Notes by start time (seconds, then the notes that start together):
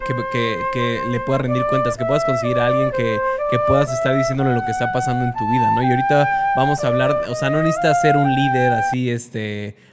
0.00 C5
1.47 D5
1.97 E5
2.43 D5
2.92 C5
3.37 D5
3.86 E5
4.36 F#5
5.34 A5
5.82 G5
6.77 D5
7.28 D#5
7.76 F5
8.23 G5